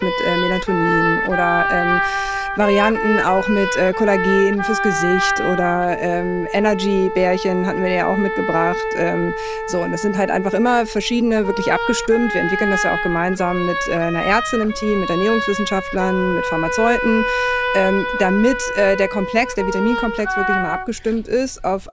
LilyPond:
\new Staff \with { instrumentName = "oboe" } { \time 4/4 \tempo 4 = 92 b'4 a'4 g'2 | c''8 a'8 b'4 a'4 g'4~ | g'4 a'2.~ | a'1~ |
a'4. ais'4 gis'4.~ | gis'8 cis''4 dis''4 cis''4.~ | cis''8 b'2.~ b'8~ | b'2 ais'4 fis'4 | }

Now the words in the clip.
mit Melatonin oder ähm, Varianten auch mit äh, Kollagen fürs Gesicht oder ähm, Energy-Bärchen hatten wir ja auch mitgebracht. Ähm, so, und das sind halt einfach immer verschiedene, wirklich abgestimmt. Wir entwickeln das ja auch gemeinsam mit äh, einer Ärztin im Team, mit Ernährungswissenschaftlern, mit Pharmazeuten, ähm, damit äh, der Komplex, der Vitaminkomplex wirklich immer abgestimmt ist auf